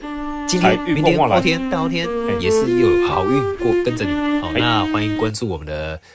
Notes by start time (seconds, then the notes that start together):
0.01 D4
1.34 C4
2.03 A#3
2.44 A3
2.66 F4
3.11 G4
3.59 F4
3.87 D#4
4.01 D4
4.43 D#4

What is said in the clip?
今天、明天、后天、大后天也是又有好运过跟着你。好，那欢迎关注我们的